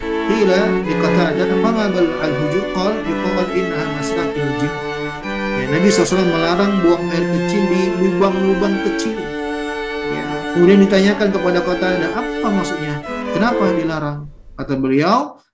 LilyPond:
<<
  \new Staff \with { instrumentName = "violin" } { \time 4/4 \tempo 4 = 138 a'2 b'4 a'4 | d''2. e''4~ | e''2 fis''2 | g''4 fis''4 g''4 e''4 |
a''2. g''4~ | g''4 fis''2.~ | fis''2 g''2 | fis''2 e''8 d''8 c''4 | }
  \new Staff \with { instrumentName = "violin" } { \time 4/4 e'4 fis'4 gis'4 fis'4~ | fis'2. b'4 | a'1 | b'4 c''4 d''4 c''4~ |
c''2.~ c''8. ais'16 | a'1~ | a'2 b'4 a'4~ | a'2 b'4 a'4 | }
  \new Staff \with { instrumentName = "viola" } { \time 4/4 cis'2 d'4 cis'4 | b2 d'2 | cis'2 d'2~ | d'4 a'4 g'2 |
f'2.~ f'8 e'8~ | e'4 d'2.~ | d'2. e'4 | d'2 b4 e'4 | }
  \new Staff \with { instrumentName = "cello" } { \time 4/4 a4 fis4 f4 fis4 | b2~ b8 a8 g4 | a2 d'4 d4 | g4 a4 b4 c'4 |
f4. g8 a8 ais8 c'4 | cis'4 d'2 d4 | d'4 cis'4 b4 cis'4 | d'2 gis4 a4 | }
>>